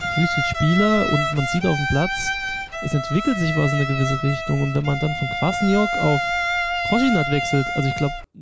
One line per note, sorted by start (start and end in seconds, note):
0.00 0.54 F5
0.54 1.35 E5
1.36 1.60 F5
1.60 2.68 G5
2.71 4.83 E5
4.83 8.21 F5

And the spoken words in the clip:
verpflichtet Spieler und man sieht auf dem Platz, es entwickelt sich was in eine gewisse Richtung und wenn man dann von Kwasniok auf Kroschinat wechselt, also ich glaube,